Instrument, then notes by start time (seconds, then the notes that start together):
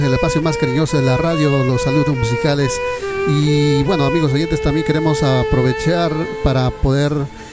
violin
0.00 B4
0.42 A#4
0.87 B4
1.29 C#5
1.71 B4
2.13 A#4
2.60 B4
3.00 G4
3.45 A4
3.85 B4
4.25 A4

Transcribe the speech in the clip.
en el espacio más cariñoso de la radio, los saludos musicales. Y bueno amigos oyentes también queremos aprovechar para poder